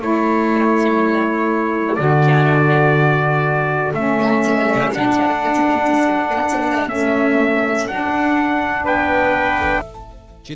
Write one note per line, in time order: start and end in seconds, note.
0.00 1.98 A3
0.00 1.97 E4
0.00 8.84 A4
0.00 1.95 C#5
1.95 3.93 D3
1.95 3.93 F#4
1.95 3.92 D5
3.93 4.92 A3
3.93 4.93 C#4
3.93 4.92 E5
4.92 6.89 D4
4.92 6.88 D4
4.92 6.88 F#5
6.88 7.87 A3
6.88 7.87 C#4
6.88 7.86 E5
7.87 8.85 D4
7.87 9.82 D4
7.87 8.85 F#5
8.84 9.82 B3
8.84 9.82 B4
8.84 9.82 G5